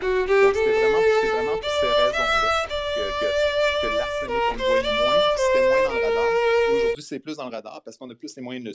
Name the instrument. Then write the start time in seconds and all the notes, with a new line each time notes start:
violin
0.01 F#4
0.27 G4
0.54 A4
1.62 D5
2.12 E5
2.69 D5
4.27 A#4
4.58 C5
4.83 D5
5.36 C5
5.89 A#4